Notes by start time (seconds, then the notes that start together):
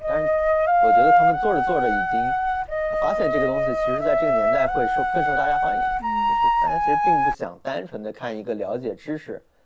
0.00 D#5
0.66 F5
1.32 F#5
2.68 D#5
4.00 E5
4.66 F#5
6.02 A#5
6.67 G#5